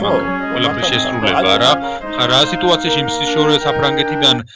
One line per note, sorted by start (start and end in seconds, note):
0.00 0.23 F3
0.00 0.81 C#4
0.00 1.82 G#4
0.00 0.40 C#5
0.26 0.46 F#3
0.40 0.80 G#3
0.40 1.20 D#5
0.80 1.20 G#2
0.80 1.21 C4
1.20 1.40 C#3
1.20 2.01 C#4
1.20 2.01 F5
1.41 1.61 D#3
1.61 1.79 F3
1.79 1.99 C#3
1.79 1.99 A#4
1.99 2.82 G#3
1.99 3.21 D#4
1.99 2.79 C5
1.99 2.41 D#5
2.45 3.59 F5
2.83 3.60 A#3
2.83 4.39 A#4
3.21 3.61 D4
3.59 4.39 D#3
3.59 4.01 D#4
3.59 4.39 G5
4.01 4.39 D4